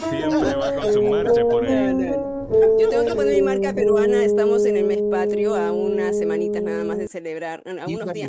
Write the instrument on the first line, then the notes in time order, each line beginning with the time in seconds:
tuba
0.01 E4
0.21 D#4
0.43 C#4
0.81 G#3
1.25 A#3
1.65 C4
2.06 C#4
2.50 A3
2.91 A#3
3.14 G#3
3.32 G3
3.76 G#3